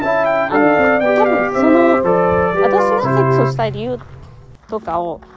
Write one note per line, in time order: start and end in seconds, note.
0.00 0.50 C#4
0.00 0.50 E4
0.00 0.50 E5
0.00 0.25 A5
0.25 0.50 G5
0.50 0.75 D4
0.50 1.00 A4
0.50 1.52 D5
0.50 1.00 F5
0.78 1.01 C4
1.00 1.51 B3
1.00 2.04 G4
1.00 1.25 G5
1.25 1.50 F5
1.52 2.03 C4
1.52 2.53 C5
1.52 2.04 E5
2.03 2.53 F3
2.03 2.54 A4
2.03 3.05 D5
2.53 3.02 G3
2.53 2.77 G4
2.53 3.03 B4
2.77 3.02 F4
3.02 3.52 C3
3.02 3.54 E4
3.02 3.55 G4
3.02 3.55 C5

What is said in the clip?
あの多分その私がセックスをしたい理由とかを